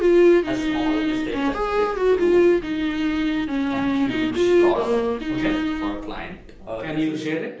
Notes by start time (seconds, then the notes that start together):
0.00 F4
0.43 D#4
1.33 C#4
1.54 G#4
1.96 F#4
2.18 F4
2.62 D#4
3.47 C#4
4.09 D#4
4.35 F4
4.75 A#3
5.20 D#4